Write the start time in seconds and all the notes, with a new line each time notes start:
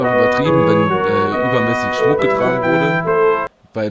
0.00 B3 F#4 B4 D#5
0.44 E3 G#4 C#5
0.88 F#3 F#4 A#4
1.30 B3 B4 D#5
1.98 A3
2.17 G3 E4 E5
2.39 F#3 F#5
2.62 E3 G5
3.04 A3 A4 C5